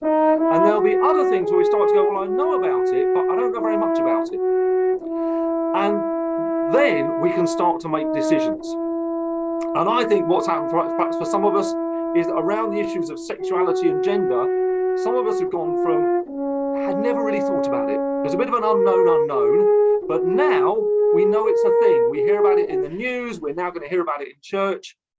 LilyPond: \new Staff \with { instrumentName = "horn" } { \time 4/4 \tempo 4 = 84 dis'8 e'8 fis'4 gis'4 fis'4~ | fis'4 e'4 fis'4 e'4~ | e'2. dis'4 | e'1~ |
e'2~ e'8. fis'4~ fis'16~ | fis'4.~ fis'16 f'4 cis'4~ cis'16~ | cis'2 ais'4 gis'4 | fis'4 gis'4 ais'4 gis'8. fis'16 | }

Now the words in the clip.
And there'll be other things where we start to go, well, I know about it, but I don't know very much about it. And then we can start to make decisions. And I think what's happened perhaps for some of us is around the issues of sexuality and gender, some of us have gone from had never really thought about it. There's a bit of an unknown unknown, but now we know it's a thing. We hear about it in the news. We're now going to hear about it in church.